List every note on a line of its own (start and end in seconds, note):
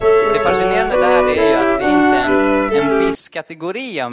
0.00 0.23 A3
0.00 0.91 A4
0.00 0.91 C#5
0.00 0.44 E5
0.24 0.46 G#3
0.46 0.89 F#3
0.46 0.91 F#5
0.89 1.34 B3
0.89 1.34 F#4
0.89 1.34 B4
0.89 1.36 D5
1.34 1.80 C#4
1.34 1.79 E4
1.34 1.57 A4
1.34 1.80 E5
1.57 1.80 G4
1.80 2.70 D4
1.80 2.26 D4
1.80 2.25 F#4
1.80 2.22 F#5
2.22 2.70 G3
2.22 2.69 B4
2.22 3.12 E5
2.69 3.15 A3
2.69 3.15 C#4
2.69 2.90 A4
2.90 3.12 G4